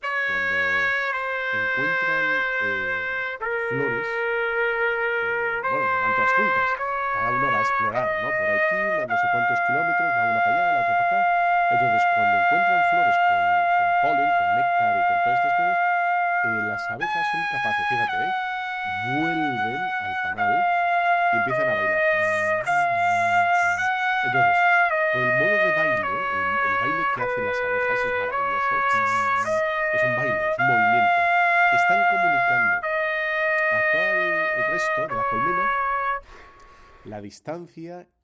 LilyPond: \new Staff \with { instrumentName = "trumpet" } { \time 4/4 \tempo 4 = 53 cis''4 c''2 ais'4~ | ais'4 c''4 cis''4 dis''4 | f''1~ | f''2. gis''4 |
fis''2 f''4 dis''4 | f''4 fis''8 f''8 dis''4 cis''4 | b'4 cis''4 dis''4 f''4~ | f''4 dis''2 cis''4 | }